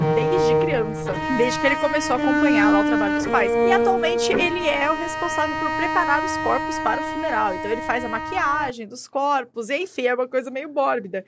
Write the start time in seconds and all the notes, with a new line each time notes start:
0.00 D#3
1.13 D#4
2.15 D4
3.25 A#3
4.35 D#4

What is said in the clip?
desde criança. Desde que ele começou a acompanhar lá o trabalho dos pais. E atualmente ele é o responsável por preparar os corpos para o funeral. Então ele faz a maquiagem dos corpos, enfim, é uma coisa meio mórbida.